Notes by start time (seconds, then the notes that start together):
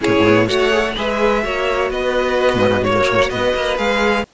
0.00 C#4 E4 G#4 C#5
0.24 B3
0.46 A3 F#4 C#5 F#5
0.71 G#4
0.82 A4
0.96 G#3 G#4 B4 E5
1.42 A#3 F#4 C#5
1.90 B3 B4 D#5
2.83 A#3 C#5
3.30 B3 B4 D#5
3.55 A#3
3.76 G#3 G#4 F5